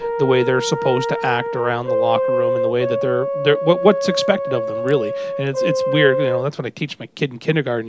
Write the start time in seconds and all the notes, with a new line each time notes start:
0.00 A#4
1.84 C5
2.78 C#5
5.53 C5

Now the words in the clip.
the way they're supposed to act around the locker room and the way that they're they're what what's expected of them really. And it's it's weird, you know. That's what I teach my kid in kindergarten.